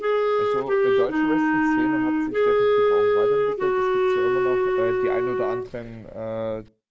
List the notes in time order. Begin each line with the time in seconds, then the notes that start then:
0.00 G#4
0.66 G4
1.08 D#4
2.31 G#4
3.57 F#4